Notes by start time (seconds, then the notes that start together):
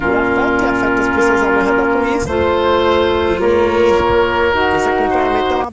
0.00 A#2 C#4 F4 A#4
1.15 A#3
2.25 A3 F4 C5
3.39 A#3 A#4 C#5
4.53 D#4 F#4 F#5
5.10 C5